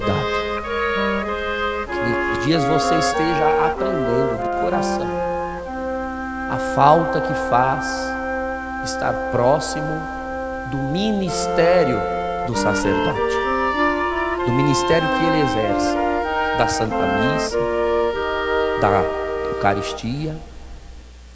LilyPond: <<
  \new Staff \with { instrumentName = "flute" } { \time 4/4 \tempo 4 = 96 dis''2. cis''4 | f''4 g''4 e''4 f''8 g''8 | gis''4 g''2.~ | g''1~ |
g''2 f''2 | ais''2. a''4 | g''4 f''4 g''4 f''8 dis''8 | d''4 dis''2. | }
  \new Staff \with { instrumentName = "oboe" } { \time 4/4 c''4 cis''4 c''4 gis'4 | cis''2 c''2~ | c''1~ | c''1~ |
c''1 | ais'8 c''8 d''2 c''4~ | c''4. ais'4. c''4 | ais'1 | }
  \new Staff \with { instrumentName = "clarinet" } { \time 4/4 gis'4 ais'4 gis'4 f'4 | gis'4 ais'4 g'4 f'4~ | f'4 e'2.~ | e'1~ |
e'2 a'2 | d'4 g'4 f'2 | dis'4 f'4 dis'4 c'4 | f'4 g'2. | }
  \new Staff \with { instrumentName = "bassoon" } { \time 4/4 gis4. g8 gis4 cis4 | cis'8 c'8 ais4 c'8 ais8 gis8 g8 | f4 c'2.~ | c'1~ |
c'2 f2 | g8 a8 ais8 c'8 d'8 e'8 f'4 | c'4 d'4 dis'4 a4 | ais4 dis2. | }
>>